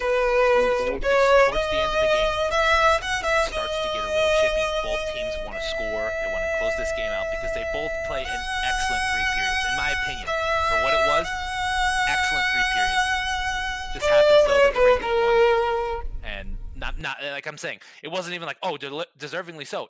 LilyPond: \new Staff \with { instrumentName = "violin" } { \time 4/4 \tempo 4 = 120 b'2 cis''4 dis''4~ | dis''4 e''4 fis''8 e''8 dis''4~ | dis''2. e''4~ | e''1~ |
e''8 fis''2.~ fis''8~ | fis''8 e''2 fis''4.~ | fis''1 | d''4 cis''8 b'8 ais'2 | }